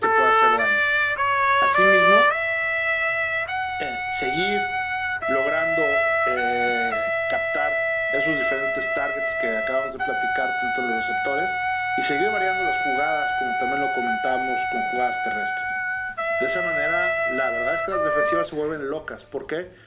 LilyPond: \new Staff \with { instrumentName = "trumpet" } { \time 4/4 \tempo 4 = 104 a'4 d''4 cis''4 d''4 | e''2 fis''2~ | fis''4 e''2 fis''4 | e''1~ |
e''4~ e''16 fis''2~ fis''8.~ | fis''1~ | fis''1 | e''2. d''4 | }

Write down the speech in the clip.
te puede hacer daño. Asimismo, eh, seguir logrando eh, captar esos diferentes targets que acabamos de platicar tanto los receptores y seguir variando las jugadas como también lo comentamos con jugadas terrestres. De esa manera, la verdad es que las defensivas se vuelven locas. ¿Por qué?